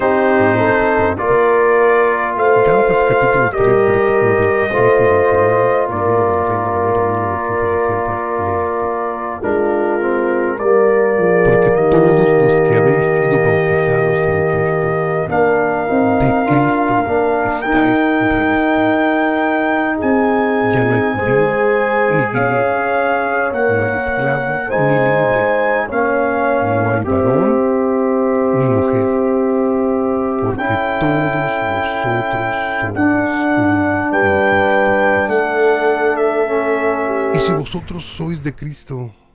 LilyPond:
<<
  \new Staff \with { instrumentName = "trumpet" } { \time 4/4 \tempo 4 = 51 c''4 d''4 f''4 dis''4~ | dis''4 d''2. | ais'4 d''4 dis''2~ | dis''4 f''2 g''4~ |
g''4 gis''2 f''4 | fis''4 gis''4 f''4 e''4~ | e''2 g''2 | fis''4 g''4 fis''8. e''4~ e''16 | }
  \new Staff \with { instrumentName = "horn" } { \time 4/4 g'8 a'8 ais'4 c''4 ais'4 | c''4 ais'2. | f'4 ais'8 gis'8 g'2~ | g'4 ais'2.~ |
ais'4 gis'4 c''4 cis''4~ | cis''4 c''4 cis''4 c''4~ | c''2 a'2~ | a'4 b'4 a'4. g'8 | }
  \new Staff \with { instrumentName = "trombone" } { \time 4/4 dis'4 f'2 g'4 | f'1 | d'8 c'8 ais2.~ | ais4 d'8 dis'8 f'8 d'8 dis'4~ |
dis'2 gis'2 | ais'4 dis'4 cis'4 g'4~ | g'2 e'2 | d'2. cis'4 | }
  \new Staff \with { instrumentName = "tuba" } { \time 4/4 c'4 ais4 a4 g4 | a4 ais2. | gis4 g8 f8 dis2~ | dis4 ais8 c'8 d'8 ais8 dis'4~ |
dis'4 c'4 gis4 cis'4 | ais4 gis4 ais4 c'4~ | c'2 cis'2 | d'4 g4 a2 | }
>>